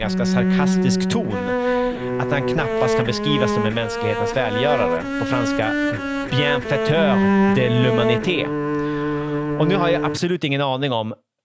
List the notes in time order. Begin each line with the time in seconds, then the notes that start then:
0.02 F#3
1.31 B3
1.95 B2
2.57 A3
3.06 G#3
3.72 A#3
4.36 B3
5.01 C#4
5.63 D4
5.96 C#4
6.29 B3
6.63 A3
6.95 G3
7.57 A3
8.23 D3